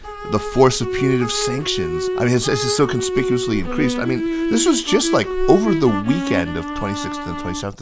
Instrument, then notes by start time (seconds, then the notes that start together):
viola
0.03 G#4
0.81 F#4
1.20 G#4
1.61 F#4
2.43 G#4
2.82 F#4
3.64 B3
4.03 E4
4.86 D4
5.02 E4
5.23 F#4
5.64 E4
5.85 D4
6.04 C#4
6.44 D4